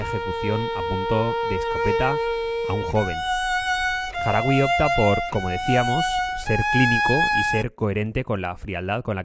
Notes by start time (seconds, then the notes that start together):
0.00 A#4
2.95 F#5
4.13 F5
5.34 F#5
6.45 G#5